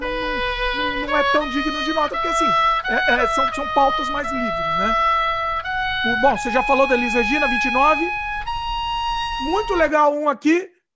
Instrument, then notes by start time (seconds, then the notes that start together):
oboe
0.01 B4
1.07 C#5
1.39 D#5
2.12 E5
2.83 F#5
3.18 E5
3.51 D#5
4.23 E5
5.63 F#5
6.34 G#5
8.45 A#5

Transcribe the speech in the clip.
Não, não, não, não é tão digno de nota, porque assim, é, é, são, são pautas mais livres, né? O, bom, você já falou da Elis Regina, 29. Muito legal um aqui